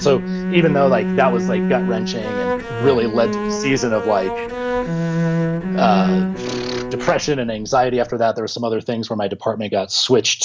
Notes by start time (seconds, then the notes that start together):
0.00 F#3
2.22 B3
2.60 A#3
2.97 G#3
3.75 A#3
4.50 B3
4.85 E3
5.63 F#3
6.34 B2